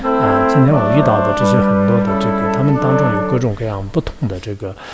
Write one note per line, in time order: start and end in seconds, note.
0.00 0.66 A3
0.00 0.68 C4
0.00 0.71 E4
0.00 0.66 C5
0.66 1.35 F#3
0.66 1.36 A3
0.66 2.05 D4
0.66 1.00 D5
1.01 1.35 C5
1.38 2.05 G3
1.38 2.76 G3
1.38 2.04 B4
2.04 2.73 C#3
2.04 2.73 E4
2.04 3.41 A4
2.73 3.42 D3
2.73 3.45 F#3
2.73 3.41 D4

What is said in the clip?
啊。今天我遇到的这些很多的这个，他们当中有各种各样不同的这个